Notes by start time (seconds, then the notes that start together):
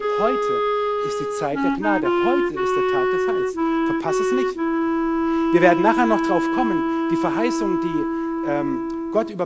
0.00 G#4
1.52 C#4
1.79 D#4
2.01 F4
2.53 F#4
3.53 E4
4.03 F#4
4.54 E4